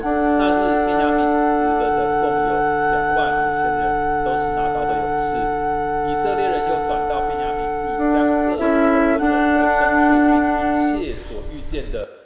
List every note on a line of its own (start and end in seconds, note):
0.00 8.57 D4
0.00 1.85 D4
0.00 11.03 A4
0.00 8.57 F#5
1.85 7.97 D3
7.97 8.58 D4
8.57 9.20 C#4
8.57 9.18 E4
8.57 9.17 E5
9.17 11.02 D4
9.17 11.04 D4
9.17 11.01 F#5